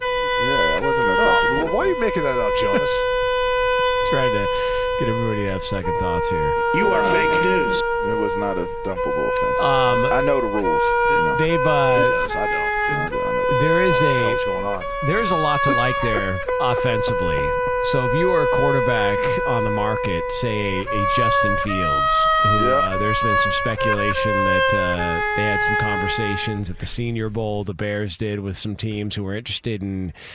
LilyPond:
\new Staff \with { instrumentName = "oboe" } { \time 4/4 \tempo 4 = 72 b'4 ais'4 b'2~ | b'2. ais'4~ | ais'2~ ais'8. b'4~ b'16~ | b'8. ais'4 b'4 gis'4 b'16~ |
b'4.~ b'16 cis''2 b'16~ | b'1~ | b'4 cis''4 dis''4. cis''8~ | cis''8 c''16 cis''16 c''4 gis'2 | }